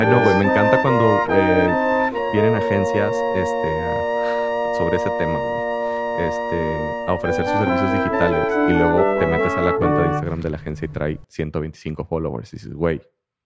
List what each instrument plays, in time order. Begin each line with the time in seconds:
0.00 tuba G3, trombone D4, horn A#4, trumpet G5
0.42 tuba C4, trombone D#4, horn C5, trumpet A5
0.85 tuba A#3, trombone F4, horn D5, trumpet A#5
1.26 tuba D#4, trombone D#4, horn A#4, trumpet G5
1.49 tuba D4
1.68 tuba C4, horn C5, trumpet A5
2.10 tuba A#3, trombone F4, horn C#5, trumpet A#5
2.35 tuba A3, horn D#5
2.55 tuba A#3, horn C#5
3.83 horn D5
7.23 tuba B3, trumpet G5
7.45 trombone D4
7.64 tuba C4, trombone E4, horn C5
7.87 horn A#4
8.07 tuba C#4, horn A4, trumpet A5
8.31 trumpet G5
8.50 tuba D4, trumpet F#5
8.73 trombone D4
8.93 tuba G3, horn B4, trumpet E5
9.17 trombone C#4
9.28 trombone B3
9.35 tuba A3, trombone C#4, horn A4
9.79 tuba D3, trombone F#4, trumpet D5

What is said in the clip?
Ay, no, güey. Me encanta cuando eh, vienen agencias este, sobre ese tema, güey. Este, a ofrecer sus servicios digitales y luego te metes a la cuenta de Instagram de la agencia y trae 125 followers y dices, güey,